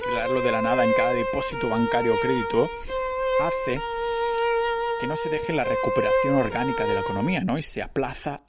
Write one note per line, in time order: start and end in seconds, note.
0.00 0.21 B4
0.21 1.51 C5
1.51 2.83 A#4
2.87 3.74 C5
3.74 5.61 A#4
5.61 6.49 C5
6.49 7.37 A#4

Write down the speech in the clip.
crearlo de la nada en cada depósito bancario o crédito hace que no se deje la recuperación orgánica de la economía, ¿no? Y se aplaza